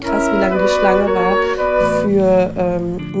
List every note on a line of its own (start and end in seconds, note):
0.00 0.49 C#4
0.00 0.53 E4
0.00 0.50 A#4
0.00 0.54 E5
0.49 1.01 B3
0.49 2.10 F#4
0.49 1.02 B4
0.49 1.06 D5
1.05 1.57 A#3
1.05 1.57 C#5
1.57 2.09 B3
1.57 2.09 B4
1.57 2.09 D5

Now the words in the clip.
krass, wie lang die Schlange war für ähm,